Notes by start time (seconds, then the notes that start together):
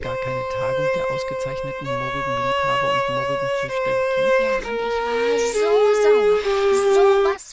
0.02 C5
1.85 C#5
3.68 C5
4.63 A#4
5.53 G#4
6.44 G4